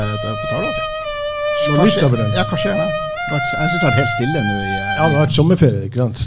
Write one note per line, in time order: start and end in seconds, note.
0.01 1.03 D#5
1.03 2.09 D5
2.13 3.16 D#5
3.16 4.21 F5
4.21 5.26 G5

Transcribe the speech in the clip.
på å fortelle? Ja, hva skjer der? Det har vært- Jeg syns det har vært helt stille nå. i, i, Ja, det har vært sommerferie, ikke sant?